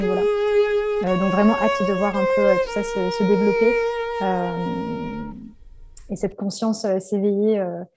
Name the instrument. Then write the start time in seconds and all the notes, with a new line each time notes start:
violin
0.00 G#4
1.07 C#5
2.13 C5
2.66 A#4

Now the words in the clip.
niveau-là. donc vraiment hâte de voir un peu tout ça se, se développer et cette conscience s'éveiller